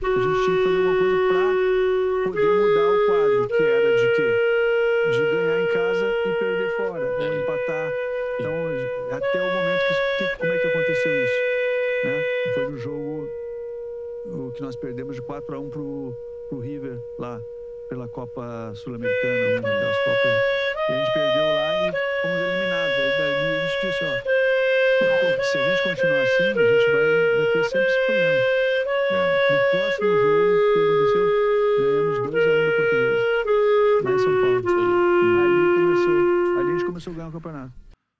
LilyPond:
\new Staff \with { instrumentName = "clarinet" } { \time 4/4 \tempo 4 = 52 fis'2 gis'4 ais'4~ | ais'2 b'2 | cis''4 b'2 ais'4~ | ais'1~ |
ais'8 b'8 cis''4 dis''4 cis''4~ | cis''4 c''4 cis''8 c''8 ais'4 | c''4 cis''4 gis'2 | ais'4 gis'8 fis'8 f'2 | }